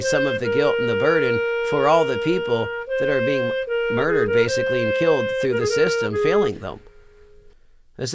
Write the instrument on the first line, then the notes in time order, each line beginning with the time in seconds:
clarinet
0.00 C5
0.42 A#4
2.87 C5
3.67 A#4
4.06 G#4
4.27 A#4
4.47 C5
5.50 A#4
5.60 G#4
5.69 A#4
6.10 G#4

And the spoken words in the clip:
some of the guilt and the burden for all the people that are being murdered, basically, and killed through the system failing them. This